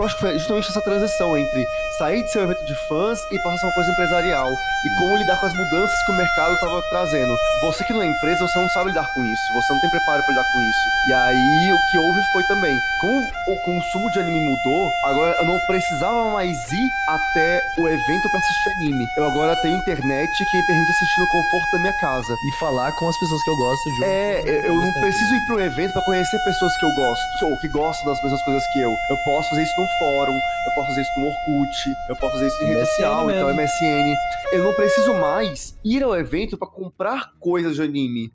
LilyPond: \new Staff \with { instrumentName = "violin" } { \time 4/4 \tempo 4 = 54 dis''2. f''4 | g''4 f''4 dis''4 f''4 | g''1 | f''2. g''4 |
gis''4 fis''4 gis''2 | ais''2 gis''4 fis''4~ | fis''4 f''2.~ | f''4 dis''4 f''4 cis''4 | }